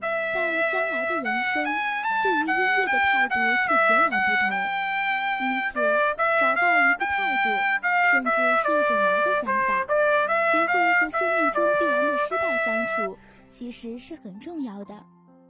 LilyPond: \new Staff \with { instrumentName = "trumpet" } { \time 4/4 \tempo 4 = 146 e''2. fis''4 | gis''4 a''4 fis''4 g''4 | fis''4 e''4 fis''4 g''4~ | g''2 d''4 e''4 |
f''4 g''2 f''4 | e''4 d''2 c''4 | d''4 e''4 f''4 e''4 | d''2 e''2 | }